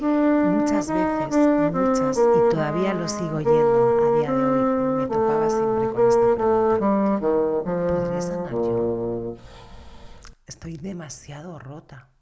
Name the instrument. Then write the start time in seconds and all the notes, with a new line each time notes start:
bassoon
0.00 D4
0.87 D#4
1.29 D4
1.72 C4
2.15 A#3
2.54 G#3
3.44 A#3
4.25 C4
5.09 A3
5.95 A#3
6.36 A3
6.79 G3
7.20 D#3
7.64 F3
8.49 A#2